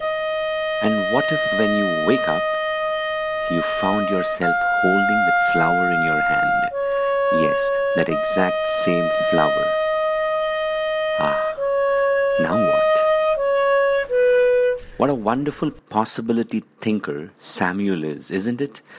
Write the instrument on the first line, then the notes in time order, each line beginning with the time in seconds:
clarinet
0.00 D#5
4.40 F5
6.70 C#5
8.08 D#5
11.56 C#5
12.48 D#5
13.36 C#5
14.08 B4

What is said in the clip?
And what if when you wake up, you found yourself holding that flower in your hand? Yes, that exact same flower. Ah, now what? What a wonderful possibility thinker Samuel is, isn't it?